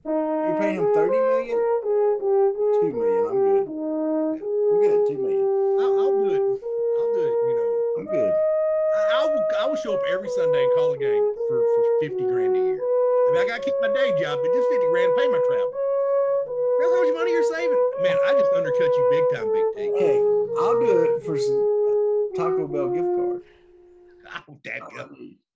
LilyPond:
\new Staff \with { instrumentName = "horn" } { \time 4/4 \tempo 4 = 82 dis'4 gis'8 c''8 ais'8 gis'8 g'8 gis'8 | ais'8 g'8 dis'4 gis'4 g'4~ | g'4 ais'2 dis''4~ | dis''4. cis''8 b'4 gis'8 ais'8~ |
ais'8 fis'4 b'4 cis''4 b'8~ | b'4. cis''4 b'4 ais'8 | b'8 cis''4 b'4 a'8 gis'4 | ais'4 gis'4. fis'8 f'4 | }